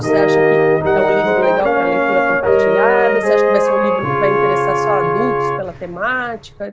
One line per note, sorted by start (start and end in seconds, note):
0.00 0.80 D#3
0.00 0.80 A#3
0.00 0.83 G4
0.00 0.82 D#5
0.80 1.22 G3
0.80 1.60 D#4
0.80 1.23 A#4
0.80 1.42 F#5
1.22 1.62 G#3
1.22 1.64 C5
1.42 1.62 G5
1.62 2.43 A#3
1.62 2.43 C#4
1.62 3.23 C#5
1.62 2.44 F5
2.43 3.22 G3
2.43 3.22 A#4
2.43 3.65 D#5
3.22 4.02 G#3
3.22 4.02 G#4
3.22 4.03 C5
3.65 5.65 C#5
4.02 5.62 C#3
4.02 5.63 F4
4.02 5.64 G#4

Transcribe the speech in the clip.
Você acha que é um livro legal para leitura compartilhada? Você acha que vai ser um livro que vai interessar só adultos pela temática e